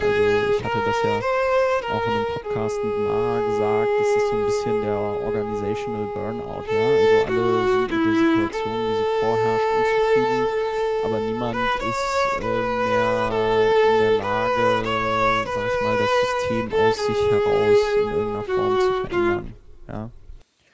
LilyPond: \new Staff \with { instrumentName = "violin" } { \time 4/4 \tempo 4 = 99 gis'4 ais'4 c''4 ais'4 | gis'1~ | gis'2. a'4 | fis'4 e'4 a'2~ |
a'2. b'8 cis''8~ | cis''8 b'4. a'4. b'8~ | b'8 cis''4 b'2 a'8 | gis'2~ gis'8 fis'4 f'8 | }